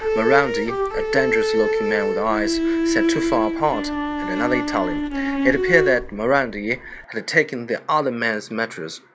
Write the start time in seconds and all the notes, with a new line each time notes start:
0.00 A4
0.45 A#4
0.68 G4
0.90 A4
2.29 E4
3.71 D4
5.11 C#4
5.54 F#4